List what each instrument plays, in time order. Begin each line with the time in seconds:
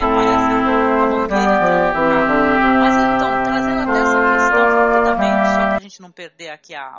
0.00 bassoon A2, clarinet C4, oboe E4, flute A4
0.64 bassoon A3, flute C5
1.29 bassoon G3, clarinet B3, oboe G4, flute D5
1.60 bassoon F3
1.93 bassoon E3, clarinet C4, flute E5
2.26 bassoon D3
2.60 bassoon C3
3.85 bassoon A3, oboe F4, flute C5
4.50 bassoon A#3, clarinet A#3, flute D5
5.16 bassoon G3, oboe G4, flute E5